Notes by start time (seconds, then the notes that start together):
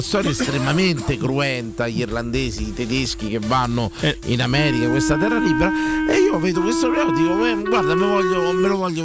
0.00 E4
4.51 D#4
6.51 E4
7.62 F#4